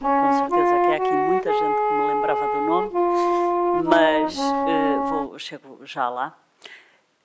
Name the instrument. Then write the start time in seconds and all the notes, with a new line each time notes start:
saxophone
0.01 C#4
0.48 F4
0.94 F#4
1.44 G#4
2.89 F4
3.82 D#4
4.32 C#4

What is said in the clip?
com certeza que há aqui muita gente que me lembrava do nome, mas vou, chego já lá,